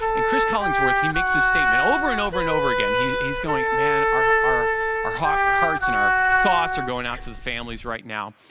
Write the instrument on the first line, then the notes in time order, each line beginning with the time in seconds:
oboe
0.00 A4
0.59 G4
1.13 F#4
2.32 B4
3.47 A4
5.22 G4
5.80 F#4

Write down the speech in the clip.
And Chris Collingsworth, he makes this statement over and over and over again. He, he's going, man, our, our, our hearts and our thoughts are going out to the families right now.